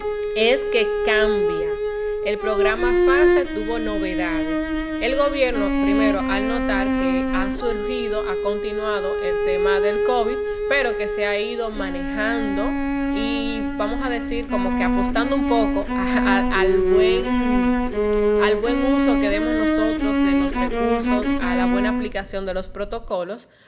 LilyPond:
\new Staff \with { instrumentName = "viola" } { \time 4/4 \tempo 4 = 87 gis'2.~ gis'8 g'8 | f'4 dis'2. | cis'4 c'2 gis'4~ | gis'1~ |
gis'4 cis'2.~ | cis'4 b4 cis'4 b4 | fis4 b4 gis4 cis'4 | dis'4 cis'8. b16 ais8 b16 cis'16 b4 | }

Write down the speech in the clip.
Es que cambia. El programa FASE tuvo novedades. El gobierno, primero, al notar que ha surgido, ha continuado el tema del COVID, pero que se ha ido manejando y vamos a decir como que apostando un poco al buen al buen uso que demos nosotros de los recursos, a la buena aplicación de los protocolos,